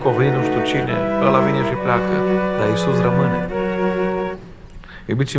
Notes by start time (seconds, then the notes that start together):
0.00 A3 D#4 F#4 B4
0.86 G3 E4 B4 E5
1.33 A#4
1.72 F#3 F#4 B4 D5
2.62 F3 G#4
3.06 B3
3.48 F#3 F#4 A#4 C#5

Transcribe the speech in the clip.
că o venit nu știu cine, ăla vine și pleacă, dar Iisus rămâne. Iubiții